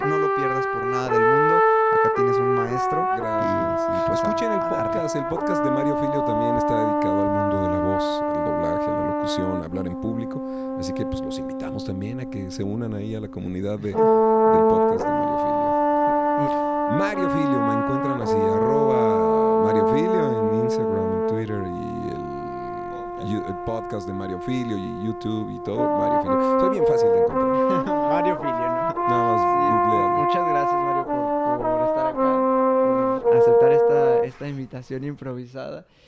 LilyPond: \new Staff \with { instrumentName = "trombone" } { \time 4/4 \tempo 4 = 56 g'4 a'4 g'8 fis'8 e'4~ | e'4 d'2.~ | d'4 c'2.~ | c'4 a4 d'2 |
cis'4 a2. | f'1 | d'8 c'8 ais8 c'8 d'8 e'8 f'4~ | f'4 d'8 dis'8 c'4 ais4 | }